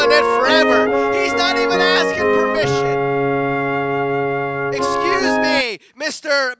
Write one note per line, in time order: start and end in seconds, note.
0.00 0.44 A#3
0.00 0.43 F4
0.00 0.44 A#4
0.00 0.44 C#5
0.43 0.87 C4
0.43 0.86 D#4
0.43 1.30 G#4
0.43 0.86 D#5
0.86 1.30 C#4
0.86 2.17 C#4
0.86 1.72 F5
1.31 1.71 A#3
1.31 2.18 A#4
1.71 2.14 F#3
1.71 2.59 D#5
2.16 2.60 G#3
2.16 2.60 C4
2.16 5.61 G#4
2.61 4.77 C#3
2.61 4.77 C#4
2.61 4.76 F5
4.77 5.19 C#4
4.77 5.20 F4
4.77 5.21 C#5
5.19 5.61 C4
5.19 5.61 D#4
5.19 5.61 G#5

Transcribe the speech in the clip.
in it forever. He's not even asking permission. Excuse me, Mr.